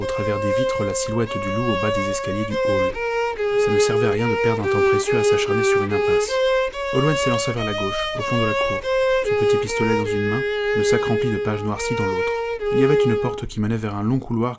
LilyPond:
\new Staff \with { instrumentName = "violin" } { \time 4/4 \tempo 4 = 143 c''2. cis''4~ | cis''2 c''4 ais'4 | gis'2 ais'4 g'4 | gis'4 g'4 gis'4 c''4 |
cis''2 dis''4. cis''8~ | cis''4 c''4 gis'4 ais'4 | gis'1 | ais'2 gis'2 | }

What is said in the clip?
au travers des vitres la silhouette du loup au bas des escaliers du hall. Ça ne servait à rien de perdre un temps précieux à s'acharner sur une impasse. Olwen s'élança vers la gauche, au fond de la cour, son petit pistolet dans une main, le sac rempli de pages noircies dans l'autre. Il y avait une porte qui menait vers un long couloir